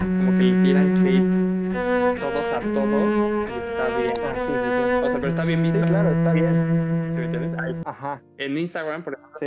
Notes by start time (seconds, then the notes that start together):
0.00 F#3
1.73 B3
2.17 A#3
2.62 G#3
3.48 A#3
4.34 B3
5.23 E3